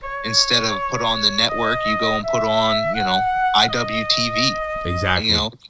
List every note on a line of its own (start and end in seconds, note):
0.02 1.48 C#5
1.48 2.22 D#5
2.23 2.94 E5
2.94 3.68 F#5
3.68 5.16 D#5